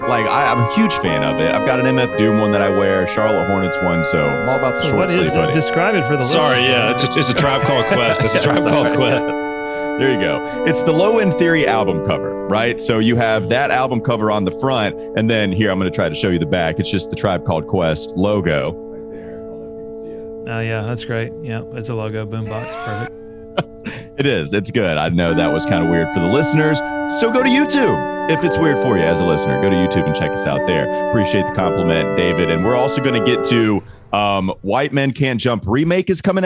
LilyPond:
<<
  \new Staff \with { instrumentName = "trumpet" } { \time 4/4 \tempo 4 = 57 cis''4 dis''2 f''4~ | f''4 fis''4 d''4 e''4 | fis''2. e''4~ | e''1~ |
e''1~ | e''1 | fis''2 a''4 g''4~ | g''4 a''4 e''2 | }
  \new Staff \with { instrumentName = "horn" } { \time 4/4 gis'4. ais'8 c''4 cis''4~ | cis''2 b'4 a'4~ | a'2 b'2 | a'1~ |
a'1~ | a'1~ | a'2. b'4~ | b'4 d''4 b'4 a'8 g'8 | }
  \new Staff \with { instrumentName = "trombone" } { \time 4/4 f'4 dis'4 gis'2~ | gis'4 fis'2 e'4 | d'1 | cis'1~ |
cis'1~ | cis'1 | d'1~ | d'2. cis'4 | }
  \new Staff \with { instrumentName = "tuba" } { \time 4/4 cis'4 c'4 gis4 cis'4 | b4 ais4 b4 cis'4 | d'2 b4 g4 | a1~ |
a1~ | a1 | d'2 fis4 g4~ | g4 fis4 g4 a4 | }
>>